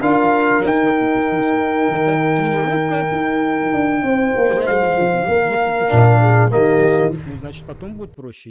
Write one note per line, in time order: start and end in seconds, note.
0.00 0.62 D4
0.00 0.62 F4
0.00 4.02 A#4
0.00 0.64 F5
0.62 5.87 D#4
0.62 1.88 D#4
0.62 4.65 G5
1.88 3.11 D#3
3.11 3.72 D#4
3.73 4.02 D4
4.02 4.33 C4
4.02 5.29 C5
4.36 4.67 A#3
4.65 4.96 G#3
4.65 6.51 F5
4.96 5.27 F3
5.28 5.89 A#3
5.28 6.20 A#4
5.87 6.52 A#2
5.87 6.49 D4
6.20 6.51 G#4
6.49 7.14 D#3
6.49 7.11 A#3
6.49 7.14 G4
6.49 7.13 D#5